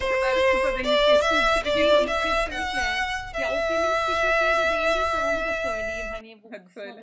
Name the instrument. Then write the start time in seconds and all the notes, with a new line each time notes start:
violin
0.00 C5
0.83 D5
1.21 E5
1.65 D5
2.07 E5
2.51 F#5
3.33 E5